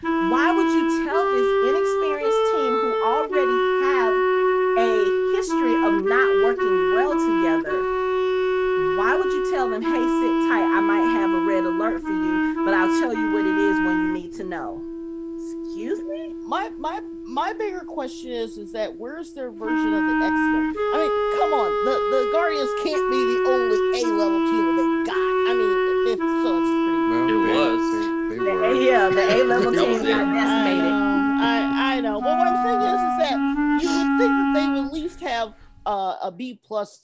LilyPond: \new Staff \with { instrumentName = "clarinet" } { \time 4/4 \tempo 4 = 55 e'4 g'4 a'4 fis'4~ | fis'4 e'8 g'8 fis'8 e'8 fis'4~ | fis'4 e'2 dis'8 e'8 | dis'4 e'2.~ |
e'2 dis'4 gis'4~ | gis'4 fis'4 e'4 fis'4 | e'2 fis'4. cis'8~ | cis'4. b4 cis'16 d'16 cis'4 | }